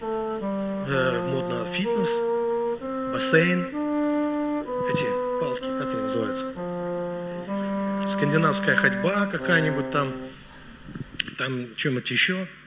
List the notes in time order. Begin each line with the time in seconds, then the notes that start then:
0.00 A3
0.40 G3
0.90 F3
1.83 A#3
2.80 C4
3.71 D4
4.64 B3
5.59 C4
6.55 F3
7.46 G3
9.36 C3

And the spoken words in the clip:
Э, модно фитнес, бассейн, эти палки, как они называются? Скандинавская ходьба какая-нибудь там, там что-нибудь еще,